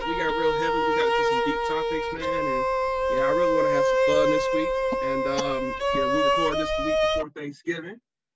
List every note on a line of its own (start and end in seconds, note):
0.00 2.17 A#4
2.20 5.80 C5
5.80 6.51 C#5
6.51 7.23 D#5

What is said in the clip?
we got real heavy. We got into some deep topics, man. And yeah, I really want to have some fun this week. And um, you know, we're recording this the week before Thanksgiving.